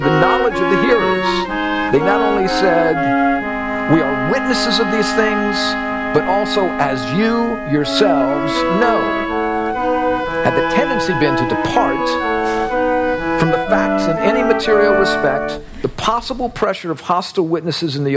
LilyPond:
<<
  \new Staff \with { instrumentName = "flute" } { \time 4/4 \tempo 4 = 123 fis''4 gis''4 ais''4 gis''4 | fis''2 f''4 dis''4~ | dis''1~ | dis''1 |
e''2. fis''4~ | fis''4 gis''2.~ | gis''4 fis''2 gis''8 fis''8 | e''2 d''2 | }
  \new Staff \with { instrumentName = "oboe" } { \time 4/4 ais'4 cis''2 c''4 | cis''4 gis'2.~ | gis'1~ | gis'1~ |
gis'4 cis''2. | b'1 | cis''2 b'2~ | b'4 a'8 g'8 fis'2 | }
  \new Staff \with { instrumentName = "clarinet" } { \time 4/4 fis'4 f'4 fis'8 f'8 dis'4 | cis'4 dis'4 cis'4 c'4~ | c'1~ | c'1 |
cis'4 e'2. | dis'4 e'2.~ | e'2 dis'4 e'4 | d'4 cis'4 a2 | }
  \new Staff \with { instrumentName = "bassoon" } { \time 4/4 c'4 cis'4 fis4 gis4 | ais4 c'4 cis'4 gis4~ | gis1~ | gis1 |
cis'4. b8 a8 gis8 a4 | b4 e2 e'8 dis'8 | cis'8 b8 a4 b4 e4 | g4 a4 d2 | }
>>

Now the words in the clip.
the knowledge of the hearers. They not only said, We are witnesses of these things, but also as you yourselves know. Had the tendency been to depart from the facts in any material respect, the possible pressure of hostile witnesses in the